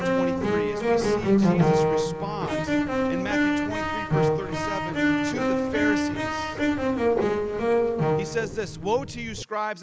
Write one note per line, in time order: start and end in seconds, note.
0.00 0.41 C4
0.42 0.80 G#3
0.80 1.01 A#3
1.02 1.23 G#3
1.23 1.43 G3
1.43 1.60 F3
1.60 2.42 D#3
2.48 2.67 D#4
2.67 2.87 D4
2.87 3.28 C4
3.29 3.70 D4
3.70 4.11 D#4
4.11 4.52 D#3
4.52 4.93 D#4
4.94 5.35 D4
5.36 5.73 C4
5.73 6.14 D4
6.15 6.56 D#4
6.58 6.77 D4
6.77 6.96 C4
6.96 7.17 A#3
7.21 7.59 G#3
7.59 8.00 A#3
8.00 8.41 D#3